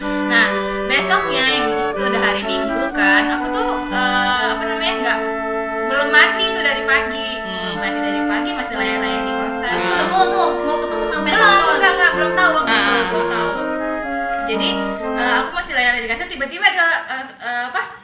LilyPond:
<<
  \new Staff \with { instrumentName = "flute" } { \time 4/4 \tempo 4 = 124 d''2 e''4 fis''4 | d''4 e''4 fis''2 | g''4 e''2.~ | e''1 |
f''1~ | f''4 d''2 dis''8 d''8 | c''2 ais'4 cis''4 | dis''4 f''4 dis''2 | }
  \new Staff \with { instrumentName = "oboe" } { \time 4/4 b'2 cis''4 d''8 cis''8 | b'4 a'8 g'8 fis'4 b'4~ | b'4 a'2.~ | a'1~ |
a'2 c''2 | a'4 ais'2.~ | ais'4 a'4 f'4 ais'4~ | ais'8 gis'4. ais'4 c''4 | }
  \new Staff \with { instrumentName = "clarinet" } { \time 4/4 d'4 g'2 a'4 | g'4 fis'8 e'8 d'2~ | d'4 cis'2.~ | cis'1 |
d'2 c'2 | f'2. dis'8 f'8 | g'4 f'8 dis'8 cis'4 f'4 | dis'4 cis'2 c'4 | }
  \new Staff \with { instrumentName = "bassoon" } { \time 4/4 g2 fis8 e8 d4 | g4 cis'4 d'4 b4 | g4 a2.~ | a1 |
d'2 a2 | f4 ais4. a8 g8 f8 | dis4 f4 ais,4 ais4 | c'4 cis'4 g4 a4 | }
>>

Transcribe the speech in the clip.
Nah besoknya yang which is itu udah hari Minggu kan, aku tuh eh, apa namanya nggak belum mandi tuh dari pagi Hmm. belum mandi dari pagi masih layah-layah di kosan Terus Ah. ketemu tuh, mau ketemu sampai belum telepon. enggak enggak belum tahu waktu itu belum ah, ah. tahu jadi eh, aku masih layar di kasur tiba-tiba ada eh, eh, apa